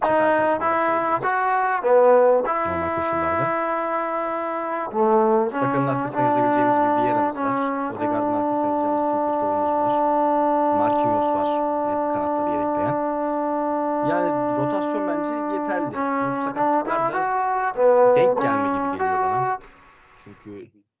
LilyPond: \new Staff \with { instrumentName = "trombone" } { \time 4/4 \tempo 4 = 98 dis'4 e'4 fis'4 b4 | e'1 | a4 cis'4 d'2 | cis'4 d'2.~ |
d'1~ | d'1~ | d'2 cis'4 d'8 e'8 | fis'4 b4 cis'4 fis'4 | }